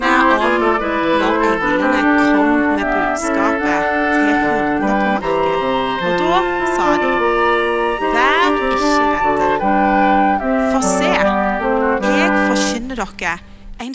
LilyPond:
<<
  \new Staff \with { instrumentName = "flute" } { \time 4/4 \tempo 4 = 150 c''4 d''2 c''4 | b'4 a'2 e''4~ | e''4 fis''2. | g''4 ais''2 a''4~ |
a''2 ais''2~ | ais''2 a''2 | g''2 e''4 d''4~ | d''4 c''4 b'2 | }
  \new Staff \with { instrumentName = "oboe" } { \time 4/4 g'4 gis'8 a'8 b'4. a'8~ | a'8 g'4. fis'4 g'4 | a'1 | b'4 c''2.~ |
c''4 d''2. | c''4 d''2~ d''8 c''8 | b'2 g'4 a'4 | g'4. fis'8 g'2 | }
  \new Staff \with { instrumentName = "clarinet" } { \time 4/4 e'4 f'4 e'2 | d'2. b4 | e'4 d'2.~ | d'4 g'2 f'4~ |
f'1 | g'2. fis'4 | d'2 c'2 | b4 c'4 d'2 | }
  \new Staff \with { instrumentName = "bassoon" } { \time 4/4 c'4 b8 a8 gis8 e8 a4 | b8 c'8 d'2. | cis'4 d'2 d4 | g4 e4 c4 f4 |
f'8 e'8 d'8 c'8 ais2 | dis'4 d'8 c'8 d'4 d4 | g2 c'4 fis4 | g4 a4 g2 | }
>>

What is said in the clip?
vi om når englene kom med budskapet til hyrdene på marken. Og da sa de, 'Vær ikke redde, for se, jeg forkynner dere en